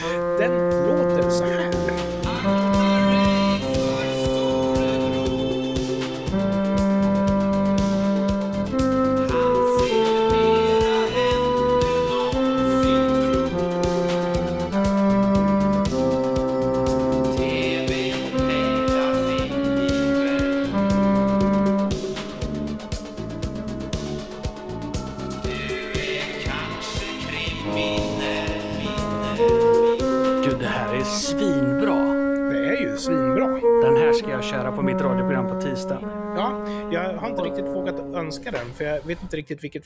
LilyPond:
\new Staff \with { instrumentName = "bassoon" } { \time 4/4 \tempo 4 = 50 f2 g4 c4~ | c4~ c16 g2 c'8 b16~ | b16 a4 b4 c'4 f8.~ | f16 g4 c2 c'8.~ |
c'16 cis'4 g4 gis4.~ gis16~ | gis2. gis,4 | gis8 ais8 c'8 gis8 cis'4. c'8 | ais8 gis8 fis4 gis4 cis4 | }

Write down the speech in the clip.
Den låter så här. Gud, det här är svinbra. Det är ju svinbra. Den här ska jag köra på mitt radioprogram på tisdag. Ja, jag har inte Och- riktigt vågat önska den, för jag vet inte riktigt vilket